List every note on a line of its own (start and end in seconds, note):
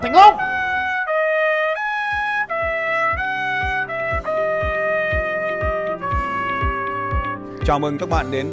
0.00 0.35 E5
0.38 1.06 F#5
1.06 1.75 D#5
1.75 2.45 G#5
2.49 3.16 E5
3.16 3.87 F#5
3.88 4.23 E5
4.24 6.00 D#5
6.00 7.41 C#5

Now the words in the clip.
thành long. Chào mừng các bạn đến